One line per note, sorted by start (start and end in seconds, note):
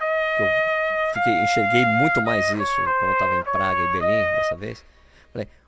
0.00 1.14 D#5
1.15 2.25 F5
2.25 2.54 D#5
2.58 2.86 C#5
2.86 3.43 C5
3.45 4.00 C#5
4.00 4.57 D#5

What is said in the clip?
que eu fiquei, enxerguei muito mais isso quando eu estava em Praga e Berlim dessa vez. Falei,